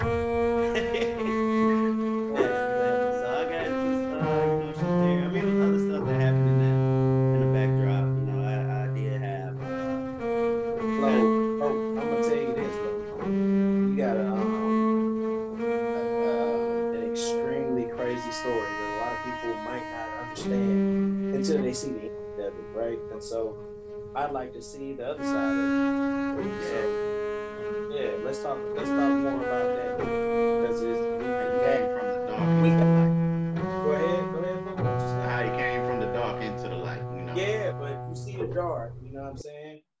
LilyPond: \new Staff \with { instrumentName = "double bass" } { \time 4/4 \tempo 4 = 50 ais4 a4 b4 c'8 dis8 | f8 g8 c2. | c'8 ais8 a4 ais8 gis8 g4 | a4 ais2 dis'4~ |
dis'4 g4 gis2~ | gis4 cis'4 gis2 | cis'8 b8 ais4 b4 e4 | fis4 b,2. | }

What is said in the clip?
ready. yeah, yeah. So I got just uh, you know shit there. I mean, it was other stuff that happened in that in the backdrop. You know, I, I did have uh, low Oh, I'm gonna tell you this, Lowe. You got a, um, a, um, an extremely crazy story that a lot of people might not understand until they see the end of it, right? And so, I'd like to see the other side of it. Yeah. So, yeah, let's talk. Let's talk more about that now, because it's we. How you came had, from the dark into the light. Go ahead. Go ahead. What, what you said? How you came from the dark into the light. You know. Yeah, but you see the dark. You know what I'm saying?